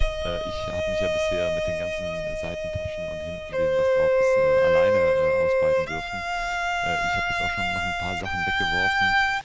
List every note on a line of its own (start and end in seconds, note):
0.00 3.52 D#5
3.52 5.87 C5
5.87 8.22 F5
8.25 9.41 G5